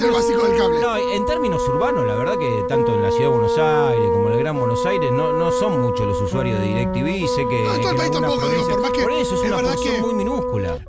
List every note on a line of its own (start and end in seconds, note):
0.00 0.90 A#3
0.92 2.70 B3
2.70 4.49 A#3
4.52 6.30 B3
6.30 7.18 F#3
7.18 10.77 B3